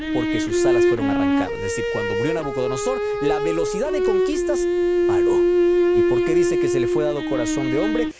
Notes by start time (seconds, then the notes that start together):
0.00 D#4
0.49 F4
0.97 C#4
1.45 A#4
2.41 G#4
3.85 F#4
4.31 F4
7.16 D#4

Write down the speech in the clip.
Porque sus alas fueron arrancadas. Es decir, cuando murió Nabucodonosor, la velocidad de conquistas paró. ¿Y por qué dice que se le fue dado corazón de hombre?